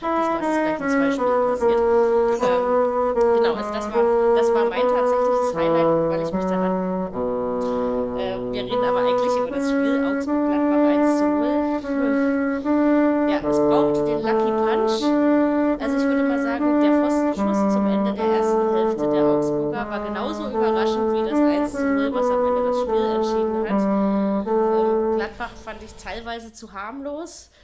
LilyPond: \new Staff \with { instrumentName = "bassoon" } { \time 4/4 \tempo 4 = 76 e'8 dis'8 cis'8 b8 ais4 b4 | ais8 gis8 ais4 b4 e4 | fis4 b,2 b4 | cis'4 d'2 cis'4 |
d'4 d4 a4 d'4 | cis'4 d'4 g4 a4 | d4 gis4 a4 d'8 cis'8 | b4 a4 g4 a4 | }